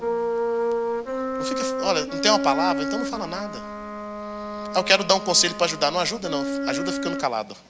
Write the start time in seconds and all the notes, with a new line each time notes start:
0.00 A#3
1.04 C4
2.07 C#4
3.11 G#3
6.22 C#4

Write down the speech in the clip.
Não fica, olha, não tem uma palavra, então não fala nada. Ah, eu quero dar um conselho para ajudar. Não ajuda, não. Ajuda ficando calado.